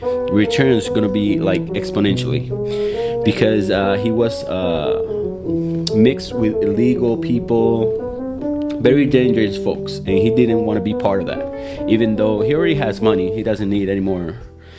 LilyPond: \new Staff \with { instrumentName = "tuba" } { \time 4/4 \tempo 4 = 143 b4 ais4 b4 e4 | fis4 b,4 gis4 ais4 | fis4 b4 cis'4 b8 a8 | gis8 fis8 e4 a8 fis8 b8 a8 |
gis8 fis8 e8 fis8 g8 a8 b8 c'8 | d'4 d4 g2 | a4 ais4 b4 cis'4 | d'8 cis'8 b8 a8 g4 a4 | }